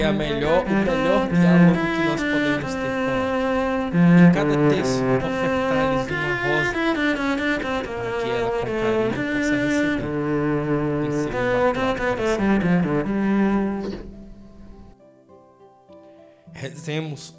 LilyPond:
\new Staff \with { instrumentName = "cello" } { \time 4/4 \tempo 4 = 138 g8 a8 b8 g8 c'4 f4 | e'4 d'4 c'2~ | c'4 f4 d4 c4 | c'2 f'4. e'8 |
d'8 cis'8 d'8 c'8 ais2 | a4 d'2 d4~ | d2 b4 c'8 b8 | a8 g8 f8 d8 g2 | }